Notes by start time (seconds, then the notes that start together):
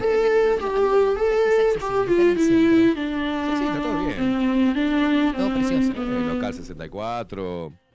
0.00 A4
0.59 G4
1.16 A4
1.80 G4
2.07 F4
2.35 E4
2.95 D4
4.17 C4
4.75 D4
5.33 C4
5.96 B3